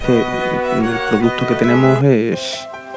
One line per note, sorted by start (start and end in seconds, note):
0.00 0.40 B2
0.00 1.64 F#4
0.00 0.81 B4
0.00 0.61 D#5
0.40 0.78 B3
0.62 0.83 E5
0.78 1.19 A#3
0.78 1.20 C#5
0.78 1.22 F#5
1.20 1.43 B3
1.20 2.01 B4
1.20 1.62 D#5
1.44 1.62 A3
1.62 2.01 G#3
1.62 2.01 G#4
1.62 2.01 E5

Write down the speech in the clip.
que el producto que tenemos es,